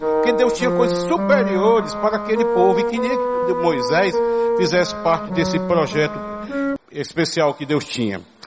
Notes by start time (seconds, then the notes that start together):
0.00 D#3
0.58 F3
1.15 G3
1.77 G#3
2.33 A#3
2.94 B3
4.11 A#3
4.72 G#3
5.28 F#3
5.90 G#3
6.48 C#4